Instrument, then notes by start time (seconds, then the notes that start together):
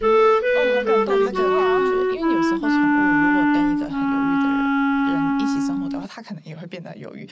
clarinet
0.01 A4
0.42 B4
0.85 A4
1.07 G4
1.32 F#4
2.17 E4
2.59 D4
3.88 C#4